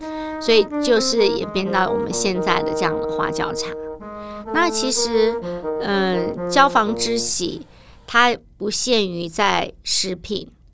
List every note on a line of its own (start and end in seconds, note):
0.00 0.70 D#4
0.70 0.93 D4
0.93 1.15 C4
1.15 1.39 A#3
1.40 1.63 G#3
1.63 1.84 F3
1.84 2.07 A#3
2.09 2.32 A#2
2.33 3.98 D#3
3.99 4.44 G#3
4.44 4.92 A3
4.94 5.41 A#3
5.41 5.61 F3
5.61 5.85 D#3
5.89 6.11 C#3
6.11 6.34 D#3
6.35 6.82 F3
6.82 7.29 A#2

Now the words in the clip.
所以就是演变到我们现在的这样的花椒茶。那其实，嗯，交房之喜它不限于在食品，